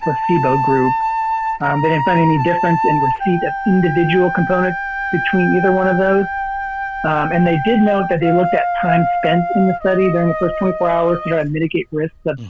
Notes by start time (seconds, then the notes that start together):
0.00 A5
1.60 A#5
2.37 A5
3.19 G5
8.20 F5
9.80 D#5